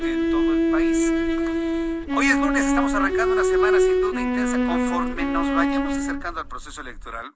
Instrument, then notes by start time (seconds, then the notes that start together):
viola
0.00 E4
2.07 C#4
3.09 F#4
4.12 B3
5.17 C#4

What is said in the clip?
en todo el país. Hoy es lunes, estamos arrancando una semana sin duda intensa. Conforme nos vayamos acercando al proceso electoral,